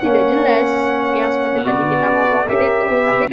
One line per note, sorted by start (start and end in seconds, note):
0.00 1.66 A#3
0.00 1.64 C#4
0.00 1.65 C#5
0.00 1.64 F#5
1.64 2.48 B3
1.64 2.47 F#4
1.64 2.47 B4
1.64 2.48 D5
2.47 2.89 C#4
2.47 3.28 G4
2.47 2.88 A#4
2.47 3.28 E5
2.89 3.28 B3
2.89 3.28 B4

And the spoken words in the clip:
tidak jelas yang seperti hmm. tadi kita ngomongin itu tapi hmm.